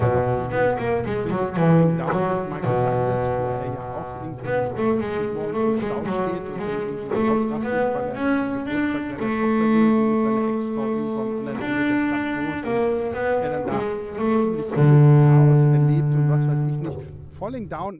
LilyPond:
\new Staff \with { instrumentName = "double bass" } { \time 4/4 \tempo 4 = 114 b,4 b8 ais8 gis8 fis8 e4 | fis4 b,2.~ | b,8 b8 a8 gis4 a8 gis8 fis8~ | fis8 gis4 a4 b4 cis'8~ |
cis'8 d'4 a2~ a8~ | a2 d'2 | ais4 b4 gis4 a4 | d1 | }